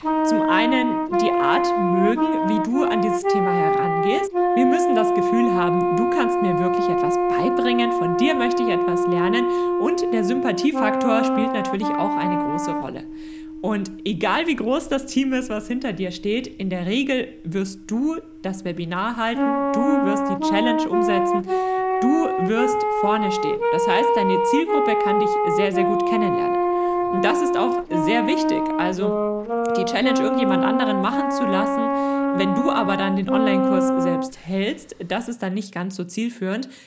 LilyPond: \new Staff \with { instrumentName = "saxophone" } { \time 4/4 \tempo 4 = 56 dis'4 f'4 dis'8 f'8 g'4 | f'1~ | f'2 c'4 d'4 | dis'1~ |
dis'2 cis'4 dis'8 f'8 | fis'4 gis'4 ais'4 gis'4 | f'2 dis'4 gis8 ais8 | c'4 cis'2 c'4 | }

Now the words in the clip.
zum einen die Art mögen, wie du an dieses Thema herangehst. Wir müssen das Gefühl haben, du kannst mir wirklich etwas beibringen, von dir möchte ich etwas lernen und der Sympathiefaktor spielt natürlich auch eine große Rolle. Und egal wie groß das Team ist, was hinter dir steht, in der Regel wirst du das Webinar halten, du wirst die Challenge umsetzen, du wirst vorne stehen. Das heißt, deine Zielgruppe kann dich sehr, sehr gut kennenlernen. Und das ist auch sehr wichtig. Also die Challenge irgendjemand anderen machen zu lassen, wenn du aber dann den Online-Kurs selbst hältst, das ist dann nicht ganz so zielführend.